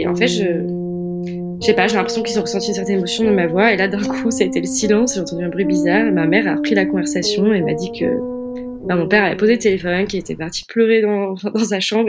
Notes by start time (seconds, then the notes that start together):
0.00 F3
1.61 A#3
3.23 B3
4.01 C4
4.81 C#4
5.61 D4
7.21 G#3
7.60 A#3
8.00 B3
8.83 F#3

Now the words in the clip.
et en fait, je, je sais pas, j'ai l'impression qu'ils ont ressenti une certaine émotion dans ma voix, et là d'un coup, ça a été le silence, j'ai entendu un bruit bizarre, ma mère a repris la conversation et m'a dit que bah, mon père avait posé le téléphone, qui était parti pleurer dans, dans sa chambre